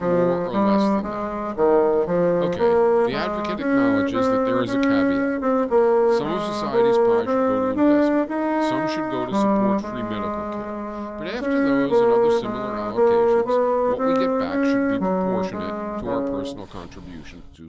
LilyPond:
\new Staff \with { instrumentName = "bassoon" } { \time 4/4 \tempo 4 = 116 f4 g4 gis4 dis4 | f4 ais4 gis4 cis'4 | c'4 cis'4. c'8 ais4 | gis4 ais4 c'4 d'4 |
dis'2 g4 gis4~ | gis2 cis'4 ais4 | gis4 ais4 b4 c'4 | cis'4 fis4 gis4 cis4 | }